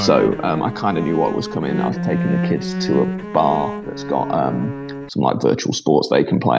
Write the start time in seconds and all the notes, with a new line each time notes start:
0.00 G3
0.34 D#3
0.67 G#3
1.61 F#3
1.95 F3
2.56 F#3
3.21 G#3
3.82 C#3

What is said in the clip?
So um, I kind of knew what was coming. I was taking the kids to a bar that's got um, some like virtual sports they can play.